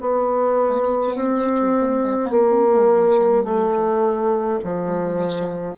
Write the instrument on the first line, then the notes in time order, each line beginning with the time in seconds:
bassoon
0.00 B3
1.15 C4
2.30 A#3
3.44 A3
4.64 F3